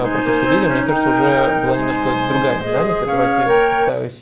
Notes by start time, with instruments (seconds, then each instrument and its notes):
0.00 bassoon G#3, clarinet D#4, oboe C5, flute G#5
0.24 bassoon A#3
0.45 bassoon C4
0.67 bassoon C#4
0.85 bassoon D#4, oboe A#4, flute G5
1.32 bassoon D#3
1.72 bassoon G#3, oboe C5, flute G#5
2.60 clarinet G#4, flute D#5
3.05 bassoon C#4, oboe C#5, flute F5
3.44 bassoon A#3, clarinet A#4, flute G5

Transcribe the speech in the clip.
против Севилья, мне кажется, уже была немножко другая динамика. Давайте пытаюсь